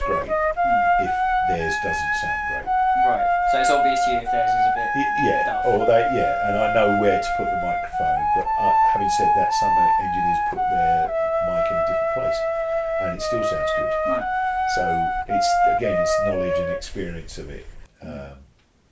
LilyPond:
\new Staff \with { instrumentName = "flute" } { \time 4/4 \tempo 4 = 114 cis''8 dis''8 f''4 fis''4 gis''4~ | gis''4 fis''4 f''2 | fis''4 gis''4. fis''8 f''4~ | f''2. fis''8 gis''8 |
a''4 gis''4 a''4 gis''4 | fis''4 e''2.~ | e''4 dis''2 fis''4~ | fis''4 f''4 dis''4 cis''4 | }